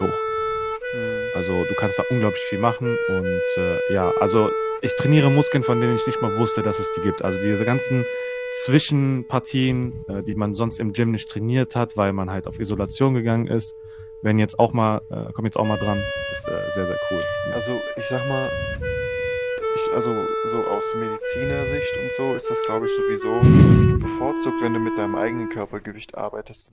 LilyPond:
\new Staff \with { instrumentName = "clarinet" } { \time 4/4 \tempo 4 = 75 a'4 b'2~ b'8 ais'8 | b'4 a'4 b'4 a'4~ | a'4 b'2 a'4~ | a'1~ |
a'2.~ a'8 cis''8~ | cis''8 d''2 cis''4 b'8~ | b'8 a'2 b'4. | a'8 g'8 fis'4 e'2 | }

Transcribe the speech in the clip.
hoch. Mhm. Also du kannst da unglaublich viel machen. Und äh, ja, also ich trainiere Muskeln, von denen ich nicht mal wusste, dass es die gibt. Also diese ganzen Zwischenpartien, äh, die man sonst im Gym nicht trainiert hat, weil man halt auf Isolation gegangen ist, werden jetzt auch mal, äh, kommen jetzt auch mal dran. Ist äh, sehr, sehr cool. Ja. Also ich sag mal, ich, also so aus Medizinersicht und so ist das, glaube ich, sowieso bevorzugt, wenn du mit deinem eigenen Körpergewicht arbeitest,